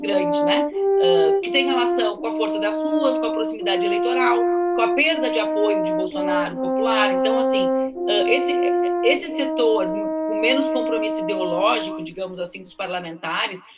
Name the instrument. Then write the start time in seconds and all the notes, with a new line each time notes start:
horn
0.00 D4
0.71 G4
1.41 F4
2.18 D#4
3.59 F4
5.01 D#4
6.12 D4
6.48 C4
7.95 F4
9.22 D#4